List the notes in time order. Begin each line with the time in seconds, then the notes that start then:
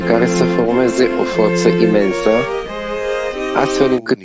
0.00 F3 A3 C4 F4
0.66 A3 C4 F4 C5
1.32 F3 F4 A4
1.98 A#3 A#4 C#5
2.32 G4
2.50 D#5
2.66 G#3 G#4 C5
2.98 A#3
3.31 C4 D#4 G4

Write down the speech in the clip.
care să formeze o forță imensă, astfel încât